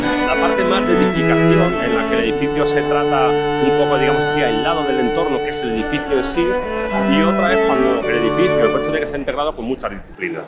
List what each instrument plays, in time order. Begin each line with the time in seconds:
0.00 cello B3, viola D4, violin B4 F#5
0.30 cello A3, viola C#4
0.57 cello G#3, viola B3, violin E5
0.85 cello F#3, violin A4
1.13 cello E3, viola E4, violin G#4
1.70 cello A3, viola C#4, violin A4
2.22 cello D3, viola D4, violin F#5
5.79 cello D4
6.06 cello C#4
6.33 cello B3, violin B4
6.63 cello A3
6.89 cello G3, violin E5
7.46 cello A3, viola C#4, violin A4
7.75 violin G4
8.00 cello D3, viola A3, violin F#4 D5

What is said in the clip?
la parte más de edificación, en la que el edificio se trata un poco, digamos así, aislado del entorno, que es el edificio en sí. Y otra es cuando el edificio, el proyecto tiene que ser integrado con muchas disciplinas,